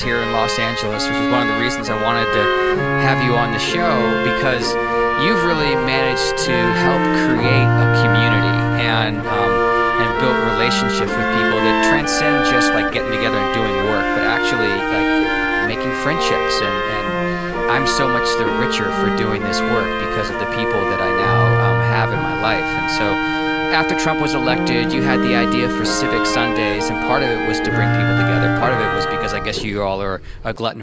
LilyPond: <<
  \new Staff \with { instrumentName = "oboe" } { \time 4/4 \tempo 4 = 65 dis''4 f''4 dis''4 cis''4 | f''4 d''4 c''2 | ais'2 d''4 e''4 | f''8 a''8 g''4 dis''4 f''4 |
g''4 dis''2 d''4 | dis''4 f''8 dis''8 d''2 | g''2. dis''4 | f''8 g''16 gis''16 g''4 f''4 dis''4 | }
  \new Staff \with { instrumentName = "oboe" } { \time 4/4 c''4 cis''4 c''4 gis'4 | c''4 ais'2 a'4 | f'2 ais'2 | c''4 d''4 c''4. ais'8~ |
ais'4 c''2 ais'4~ | ais'4 c''4 ais'2~ | ais'1 | c''4 ais'8 gis'4 g'4. | }
  \new Staff \with { instrumentName = "cello" } { \time 4/4 gis'2~ gis'8 fis'8 f'4~ | f'2 g'4 f'8 dis'8 | d'2 f'4 g'4 | f'8 e'8 d'4 g'4 f'4 |
dis'8 f'8 g'4 f'2 | g'4 f'2. | dis'1~ | dis'2 d'4 ais4 | }
  \new Staff \with { instrumentName = "double bass" } { \time 4/4 gis4 cis'4 gis4 cis4 | a4 ais4 dis4 f4 | ais,2 ais4 a8 g8 | a4 b4 c'4 d'4 |
dis'8 d'8 c'8 ais8 gis8 f8 ais4 | a8 g8 a4 ais4 ais,4 | dis2~ dis8 f8 g4 | gis4 ais4 ais,4 dis4 | }
>>